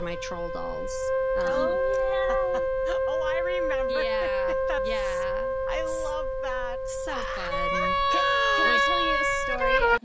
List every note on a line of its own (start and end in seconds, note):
0.00 7.50 C5
7.50 9.58 C#5
9.59 9.80 C5
9.80 9.98 A#4